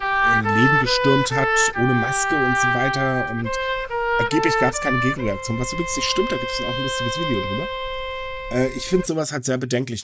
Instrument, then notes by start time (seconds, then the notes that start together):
oboe
0.00 G4
0.44 A4
0.85 B4
1.29 A4
1.73 G4
3.44 C5
3.89 A#4
4.30 A4
4.72 D5
5.18 C5